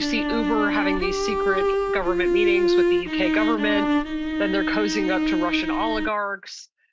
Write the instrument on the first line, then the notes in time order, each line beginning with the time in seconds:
viola
0.00 D4
1.00 G4
2.04 F4
3.06 D#4
3.58 D4
4.05 D#4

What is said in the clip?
see Uber having these secret government meetings with the UK government. Then they're cozying up to Russian oligarchs.